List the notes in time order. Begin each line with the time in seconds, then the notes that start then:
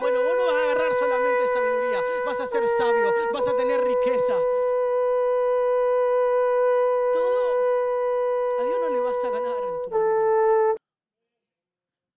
0.00 B4
2.51 A#4
3.37 B4
9.91 A4